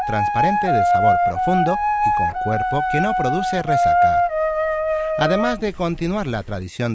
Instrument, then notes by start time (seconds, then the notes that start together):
flute
0.00 G#5
0.66 F5
1.33 F#5
1.65 G#5
2.32 F#5
3.64 F5
4.28 D#5